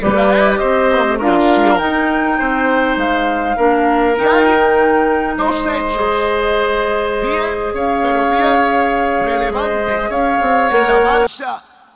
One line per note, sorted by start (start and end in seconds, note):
0.00 0.59 G3
0.00 1.19 G4
0.00 0.59 B4
0.00 0.57 D5
0.57 1.20 C4
0.57 1.18 C5
0.57 1.16 D#5
1.18 1.79 D4
1.18 1.77 F4
1.18 2.37 A#4
1.18 1.78 F5
1.77 3.56 D#4
1.77 2.38 D#4
1.77 2.96 G5
2.38 2.96 C4
2.38 3.56 C5
2.96 3.55 G#3
2.96 4.17 F5
3.56 4.17 A#3
3.56 4.15 D4
3.56 5.34 A#4
4.15 5.37 D#3
4.15 5.93 D#4
4.15 5.36 G5
5.37 7.73 G#3
5.37 7.74 C5
5.37 7.74 D#5
5.93 10.69 G#4
7.73 9.50 C#4
7.73 9.52 C#5
7.73 9.52 F5
9.50 10.09 G#3
9.50 10.09 C5
9.50 10.11 D#5
10.09 10.39 C#4
10.09 11.27 C#5
10.09 10.69 F5
10.41 10.71 C4
10.69 11.27 A#3
10.69 11.27 A#4
10.69 11.27 F#5